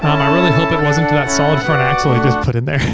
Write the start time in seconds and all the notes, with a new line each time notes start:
0.00 C#4 E4 A4 A5
0.82 D4 F#5
1.23 C#4 E4
1.61 B3 F#4 D5
2.06 A3 D4